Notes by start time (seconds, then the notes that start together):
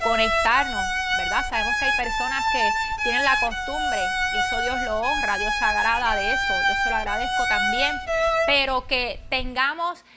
0.00 E5
0.51 F#5
1.52 G#5
2.02 A5
2.97 G#5
3.51 F#5
5.02 G#5
6.05 G5
7.06 F#5
8.06 E5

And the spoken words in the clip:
conectarnos ¿verdad? Sabemos que hay personas que tienen la costumbre y eso Dios lo honra, Dios agrada de eso, yo se lo agradezco también, pero que tengamos